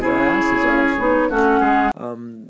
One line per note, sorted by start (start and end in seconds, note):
0.00 0.64 C#3
0.00 0.96 E4
0.00 1.28 G#4
0.00 1.30 C#5
0.64 0.96 C#4
0.97 1.29 B3
0.97 1.29 D#4
1.29 1.60 A3
1.29 1.92 C#4
1.29 1.60 F#4
1.29 1.92 F#5
1.60 1.92 G#3
1.60 1.92 G#4